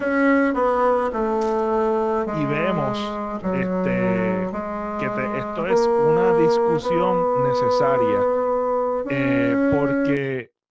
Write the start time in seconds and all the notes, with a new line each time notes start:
0.00 C#4
0.54 B3
1.12 A3
2.26 G#3
3.42 F#3
4.51 G#3
5.67 A#3
6.82 B3
9.04 C#4